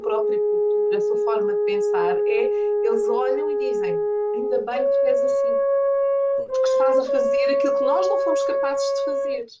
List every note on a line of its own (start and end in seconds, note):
0.00 4.71 G#4
4.71 6.48 C#5
6.48 7.06 C5
7.06 9.41 C#5